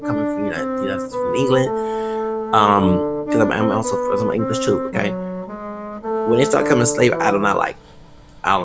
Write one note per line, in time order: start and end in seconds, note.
0.00 0.54 D4
0.54 1.09 C4
1.10 1.64 B3
1.64 2.73 A3
2.75 3.25 D3
3.25 3.52 D4
3.57 3.81 C4
3.81 4.35 B3
4.37 4.91 C4
4.92 5.46 F#3
5.46 6.01 G#3
6.01 6.55 A3
6.55 7.09 D3
7.09 7.64 E3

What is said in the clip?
coming from United, United from England, um, because I'm, I'm also I'm English too. Okay, when they start coming slave, I do not like. I don't